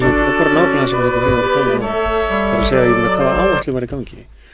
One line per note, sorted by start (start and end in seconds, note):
0.00 0.45 D4
0.00 1.37 F#4
0.00 0.87 A4
0.00 1.81 D5
0.45 0.91 C#4
0.91 1.80 B3
0.91 1.80 B4
1.39 1.80 G4
1.80 2.25 A3
1.80 3.62 A4
1.80 2.71 C#5
1.80 2.72 E5
2.28 2.72 G3
2.72 3.62 F#3
2.72 3.63 D5
2.72 3.18 D5
3.19 3.63 C5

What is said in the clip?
Það er bara nákvæmlega sem að hérna verið að tala um það það er að segja, ég meina, hvaða áætlum var í gangi